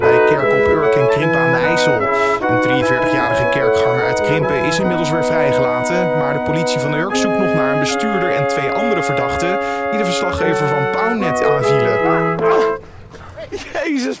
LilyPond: <<
  \new Staff \with { instrumentName = "trumpet" } { \time 4/4 \tempo 4 = 150 b'4 e''4 fis''8 gis''16 a''16 gis''4 | fis''4 e''4 fis''4 gis''4~ | gis''4 fis''2 gis''4 | fis''1~ |
fis''4.~ fis''16 gis''2 f''16~ | f''1~ | f''2 fis''2 | dis''4 e''2 c''4 | }
  \new Staff \with { instrumentName = "horn" } { \time 4/4 fis'4 b'4 cis''4 b'4~ | b'4 gis'4 b'2 | cis''2 b'2~ | b'1~ |
b'4.~ b'16 dis''2 cis''16~ | cis''1~ | cis''1 | b'2. a'4 | }
  \new Staff \with { instrumentName = "trombone" } { \time 4/4 dis'4 e'2. | dis'4 e'4 fis'4 e'4~ | e'2 dis'4 e'4 | dis'1~ |
dis'4.~ dis'16 gis'2~ gis'16~ | gis'1~ | gis'2 a'2 | fis'4 gis'2 e'4 | }
  \new Staff \with { instrumentName = "tuba" } { \time 4/4 a4 gis4 a4 e4 | b4 cis'4 dis'4 e'8 dis'8 | cis'8 b8 a4. gis8 fis8 e8 | b1~ |
b4.~ b16 c'2 cis'16~ | cis'1~ | cis'2 fis2 | b8 a8 gis8 fis8 e4 a4 | }
>>